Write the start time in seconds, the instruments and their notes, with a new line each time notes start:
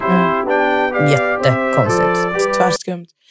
0.00 tuba C4, trombone E4, horn G4, trumpet C5
0.44 tuba B3, trombone D4, trumpet G5
0.91 trombone G4, horn D5, trumpet F5
1.39 tuba C4, horn C5, trumpet E5
1.84 tuba F3, trombone A4, trumpet D5
2.33 tuba G3, trombone G4, horn B4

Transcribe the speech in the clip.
Mm. Jättekonstigt. Tvärskumt.